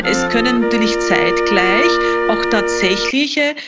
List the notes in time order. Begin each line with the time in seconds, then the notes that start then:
0.00 F3 C4 A4 F5
0.30 F4 D#5
0.59 A#3 A#4 D5